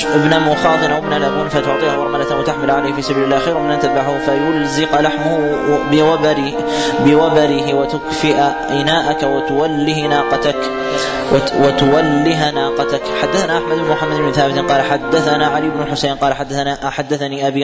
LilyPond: <<
  \new Staff \with { instrumentName = "flute" } { \time 4/4 \tempo 4 = 120 g''4 f''4 dis''2 | d''4 ais'4 dis''4 f''4 | g''1 | gis''4 f''2. |
g''1~ | g''4 e''4. f''16 g''16 f''4~ | f''4 cis''4 dis''4 cis''8 c''8~ | c''2 ais'2 | }
  \new Staff \with { instrumentName = "oboe" } { \time 4/4 ais'4 a'4 ais'4 c''4 | ais'4 f'4 c''4 ais'4~ | ais'2. c''4~ | c''4 ais'2.~ |
ais'1 | d''4 c''4. ais'8 a'4~ | a'4 ais'4 c''4 ais'4~ | ais'4 a'4 f'2 | }
  \new Staff \with { instrumentName = "clarinet" } { \time 4/4 d'4 c'4 g'4 f'4~ | f'4 d'4 g'4 f'4 | dis'1~ | dis'4 d'2. |
dis'1 | f'4 g'2 c'4~ | c'4 f'4 fis'4 f'4 | fis'4 f'8 dis'8 cis'2 | }
  \new Staff \with { instrumentName = "bassoon" } { \time 4/4 dis4 f4 g4 a4 | ais2 c'4 d'4 | dis'2 d'4 c'4 | gis4 ais2. |
dis'2 dis2 | ais4 c'4 c4 f4~ | f4 ais4 a4 ais4 | dis4 f4 ais,2 | }
>>